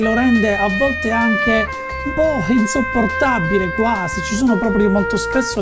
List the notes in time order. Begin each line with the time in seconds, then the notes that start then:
0.02 D#5
1.11 D5
1.67 C5
4.46 A#4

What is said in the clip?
lo rende a volte anche po' insopportabile quasi, ci sono proprio molto spesso